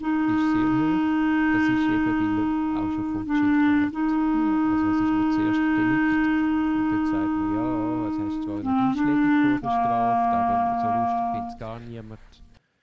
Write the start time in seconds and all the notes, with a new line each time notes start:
0.00 D#4
3.25 D4
3.91 D#4
8.62 C4
8.94 D4
9.61 A#3